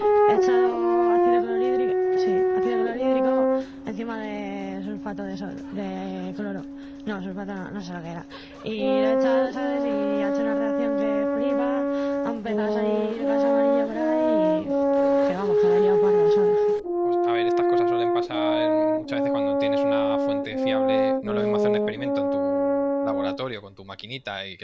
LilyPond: \new Staff \with { instrumentName = "horn" } { \time 4/4 \tempo 4 = 82 gis'8 fis'8 f'4 fis'2 | c'4 cis'2.~ | cis'1 | c'4 cis'2.~ |
cis'4 gis4 cis'4 dis'4 | cis'4 gis'2 f'4~ | f'4 dis'4 cis'2 | c'4 gis4 cis'2 | }